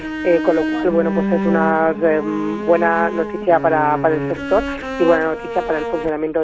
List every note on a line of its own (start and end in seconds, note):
0.00 0.87 D#4
0.87 1.74 G3
1.74 3.48 G#3
3.48 4.35 C#3
4.36 4.79 C#4
4.81 5.21 C4
5.21 6.08 A#3